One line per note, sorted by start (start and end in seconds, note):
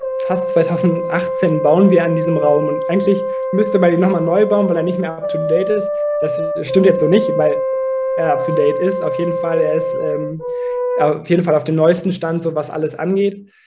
0.00 5.19 C5
5.20 6.66 D5
6.66 10.37 C5
10.39 11.11 B4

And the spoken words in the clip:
fast 2018 bauen wir an diesem Raum und eigentlich müsste man ihn nochmal neu bauen, weil er nicht mehr up-to-date ist. Das stimmt jetzt so nicht, weil er up-to-date ist. Auf jeden Fall, er ist ähm, auf jeden Fall auf dem neuesten Stand, so was alles angeht.